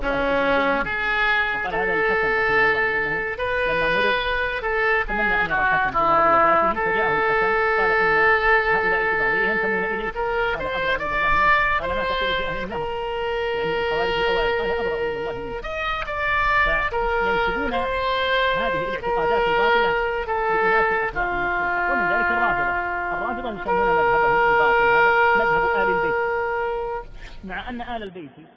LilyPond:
\new Staff \with { instrumentName = "oboe" } { \time 4/4 \tempo 4 = 71 cis'4 gis'4 a'2 | b'4. a'8 gis'8 fis'8 e'4 | a'1 | ais'8 c''8 d''4 c''4 ais'4~ |
ais'2~ ais'8 dis''8 d''4 | ais'4 c''4. ais'4. | a'4 f'2. | ais'1 | }